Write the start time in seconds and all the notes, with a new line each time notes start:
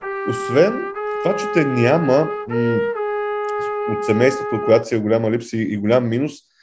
0.02 G4
0.94 G#4
2.50 A#4
2.95 G#4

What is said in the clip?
освен това, че те няма, м- от семейството, от която си е голяма липса и голям минус,